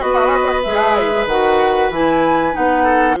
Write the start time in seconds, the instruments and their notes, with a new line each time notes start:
0.00 bassoon B3, clarinet F#4, oboe B4, flute D#5
0.62 bassoon G#3, clarinet G#4, flute E5
1.26 bassoon D#3, clarinet F#4, flute F#5
1.89 bassoon E3, clarinet E4, flute G#5
2.52 bassoon B3, clarinet D#4, flute F#5
2.83 oboe A4